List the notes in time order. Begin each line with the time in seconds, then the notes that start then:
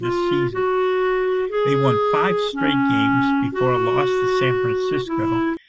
0.00 F4
0.51 F#4
1.49 G#4
2.52 C#4
3.52 F#4
5.05 E4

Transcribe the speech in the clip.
this season. They won five straight games before a loss to San Francisco